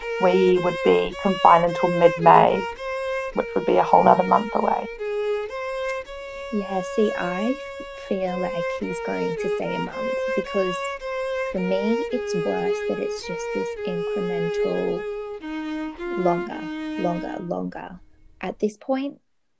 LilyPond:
\new Staff \with { instrumentName = "violin" } { \time 4/4 \tempo 4 = 109 ais'4 c''4 cis''4 c''4 | gis'8 ais'8 c''4 ais'2~ | ais'4 gis'4 c''4 cis''4~ | cis''2. c''4 |
ais'4 gis'8 ais'8 c''4 cis''4 | c''4 ais'4 gis'2 | ais'4 gis'2. | dis'4 f'4 dis'2 | }